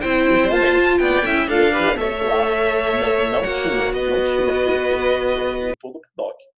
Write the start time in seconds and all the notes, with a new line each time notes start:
0.00 C4 E4 C5 G5
0.49 F4 A5
0.97 B3 D5 G5
1.25 C#4 E4 E5
1.47 D4 F4 A4 F5
1.71 G4 B4
1.97 A3 A4 C#5 E5
3.42 A#3 F#4 F#5
3.93 B3 B4 D#5